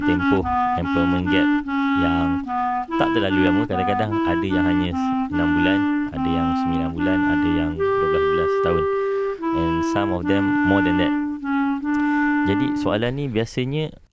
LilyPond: \new Staff \with { instrumentName = "clarinet" } { \time 4/4 \tempo 4 = 147 d'8 cis'8 b4 cis'4 d'4 | cis'2 b4 e'4 | d'4 b4 e'4 d'4 | c'4 d'2 c'4~ |
c'4 d'2 g'4~ | g'2. e'4~ | e'4 d'2. | cis'4 d'2. | }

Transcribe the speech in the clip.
tempoh employment gap yang tak terlalu lama kadang-kadang ada yang hanya 6 bulan ada yang 9 bulan ada yang 12 bulan setahun. And some of them more than that. Jadi soalan ni biasanya